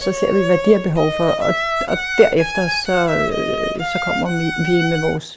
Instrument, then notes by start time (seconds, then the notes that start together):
violin
0.00 C#5
0.96 D#5
1.41 E5
1.88 F#5
2.37 G#5
2.85 F#5
3.07 E5
3.30 D#5
3.79 F5
4.25 F#5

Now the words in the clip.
så ser vi, hvad de har behov for. Og, og derefter så, øh, så kommer vi med vores